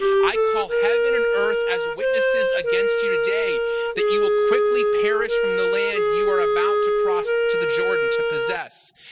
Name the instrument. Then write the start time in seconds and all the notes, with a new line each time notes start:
clarinet
0.00 G4
0.32 A4
0.68 A#4
1.98 C5
2.64 A#4
3.95 G#4
5.27 A#4
5.93 G#4
7.24 A#4